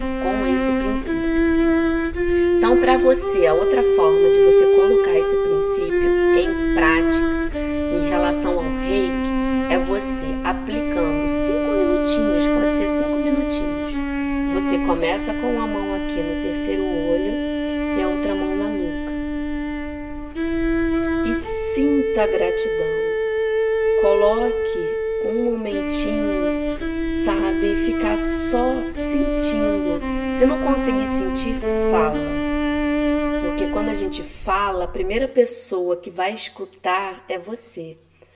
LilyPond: \new Staff \with { instrumentName = "viola" } { \time 4/4 \tempo 4 = 56 c'4 e'4 f'4 g'4~ | g'4. f'8 e'4 d'4 | c'2 d'2~ | d'4 cis'4 d'2~ |
d'2. e'4 | a'1 | d'4 e'2 d'4 | c'4. a8 d'2 | }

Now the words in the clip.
com esse princípio. Então, para você, a outra forma de você colocar esse princípio em prática em relação ao reiki é você aplicando cinco minutinhos, pode ser cinco minutinhos. Você começa com a mão aqui no terceiro olho e a outra mão na nuca e sinta gratidão. Coloque um momentinho, sabe? Ficar só sentindo. Se não conseguir sentir, fala. Porque quando a gente fala, a primeira pessoa que vai escutar é você.